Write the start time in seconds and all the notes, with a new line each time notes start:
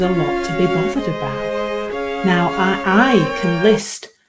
0.00 C#4 F4 C#5 F5
0.50 F#4
0.94 G#3 G#4 C5 D#5
1.91 C#4 C#5 F5
2.86 C4 A#4 G5
3.34 A#3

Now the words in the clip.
a lot to be bothered about. Now, I, I can list